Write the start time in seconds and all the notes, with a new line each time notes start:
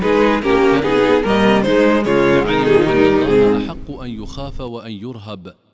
0.00 G#3 D#4 G#4 B4
0.42 A#3 C#4 G4 A#4
0.82 B3 D#4 G#4
1.23 G3 A#3 A#4 D#5
1.62 G#3 D#4 C5
2.05 C#3 F4 C#5
2.44 D#3 D#4 A#4
2.65 G3 G#4
2.76 F3
2.85 G3 A#4
3.24 G#2 C4 G#4